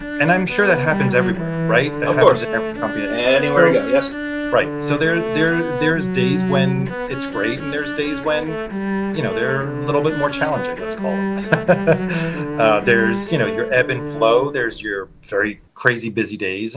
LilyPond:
\new Staff \with { instrumentName = "cello" } { \time 4/4 \tempo 4 = 131 d'4 b4 g8 fis8 e4 | d4 a4 d'4 b4 | cis'4 d'4 d4 a4 | b4 fis2 b8 cis'8 |
d'8 cis'8 d'8 cis'8 b8 a8 g4 | a4 d4 d'8 cis'8 b8 a8 | g4 a8 g8 fis8 e8 d4 | g4 a4 d2 | }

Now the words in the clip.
and I'm sure that happens everywhere, right? That of happens course. in every company. Anywhere so, you go, yes. Right. So there there there's days when it's great and there's days when you know they're a little bit more challenging let's call them. Uh, there's you know your ebb and flow. There's your very crazy busy days.